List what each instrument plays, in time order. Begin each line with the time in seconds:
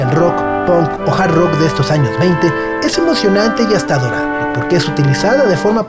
0.00 bassoon G2, clarinet B3, oboe D4, flute G4
0.96 bassoon G3, clarinet G4, oboe B4, flute D5
1.93 bassoon A3, clarinet E4, oboe A4, flute C5
2.91 bassoon B3, clarinet D4, oboe G4, flute D5
3.39 bassoon C4
3.86 bassoon D4, oboe F#4, flute A4
4.82 bassoon G3, oboe G4, flute A#4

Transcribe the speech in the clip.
el rock, punk o hard rock de estos años 20 es emocionante y hasta adorable porque es utilizada de forma